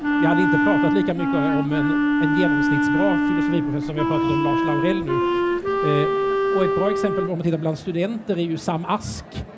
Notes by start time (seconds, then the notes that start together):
0.00 D4
1.14 C#4
1.67 D4
3.95 E4
5.05 F4
5.62 G4